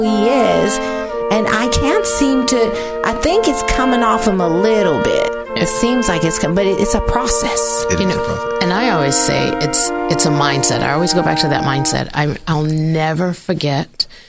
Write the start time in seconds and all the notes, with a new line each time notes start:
0.00 A3 C4 C5 F5
0.56 D#5
1.07 A#3 F4 A#4 D5
2.73 D#5
3.26 A3 C5 F5
4.35 A#3 A#4 D5
5.44 A3 C5
6.55 A#3 A#4 D5
8.73 C4 D#4 F5
9.81 D4 F4
10.90 D#4 G5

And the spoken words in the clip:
he is, and I can't seem to. I think it's coming off him a little bit. It seems like it's, com- but it, it's a process. it you is know, a process. and I always say it's it's a mindset. I always go back to that mindset. I, I'll never forget